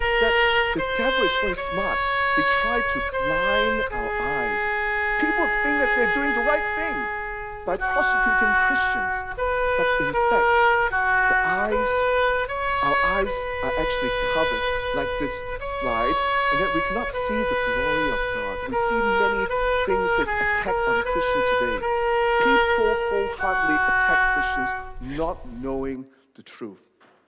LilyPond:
\new Staff \with { instrumentName = "oboe" } { \time 4/4 \tempo 4 = 77 ais'4 c''4 cis''2 | c''4 gis'2.~ | gis'2 fis'2 | b'4 ais'4 fis'4 b'4 |
cis''4 b'2. | cis''2 b'2 | ais'4 b'8 ais'8 gis'8 ais'8 b'4 | ais'2 fis'2 | }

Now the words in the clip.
that the devil is very smart. They try to blind our eyes. People think that they're doing the right thing by prosecuting Christians. But in fact, the eyes, our eyes are actually covered like this slide, and that we cannot see the glory of God. We see many things as attack on Christians today. People wholeheartedly attack Christians not knowing the truth.